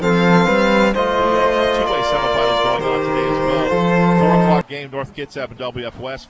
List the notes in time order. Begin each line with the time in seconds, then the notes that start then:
0.00 F3 C4 A4 F5
0.46 G3 B4
0.93 A3 F4 C5 D#5
1.86 A#3 A#4 D5
2.78 D#3 G4 C5
3.69 F3 F4 A4
4.18 D#4